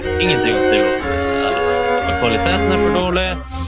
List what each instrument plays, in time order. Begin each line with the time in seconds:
0.00 cello D#4, viola F#4, violin A#4 F#5
0.50 violin C5
1.00 cello C#4, viola G#4, violin C#5 F5
1.53 cello B3
2.01 cello A#3, viola C#4
2.54 cello G#3, violin G#4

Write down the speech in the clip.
Ingenting å stille opp med her i dag. Kvaliteten er for dårlig,